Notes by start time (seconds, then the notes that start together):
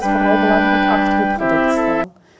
0.00 G3 D4 B4 G5
1.36 C4 E4 G4 E5
1.75 A4